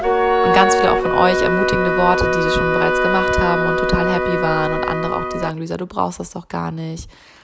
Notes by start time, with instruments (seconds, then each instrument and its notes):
0.00 bassoon A#3, clarinet F#4, oboe C#5, flute F#5
1.01 bassoon B3, oboe B4, flute D#5